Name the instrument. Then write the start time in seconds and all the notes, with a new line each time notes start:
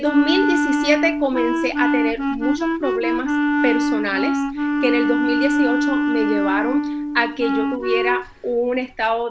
clarinet
0.00 D4
1.31 E4
1.71 D4
2.15 C#4
2.37 D4
2.57 E4
2.79 F#4
2.99 E4
3.23 D4
4.09 C#4
4.53 D4
7.36 C#4
7.78 F#4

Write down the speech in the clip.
2017 comencé a tener muchos problemas personales que en el 2018 me llevaron a que yo tuviera un estado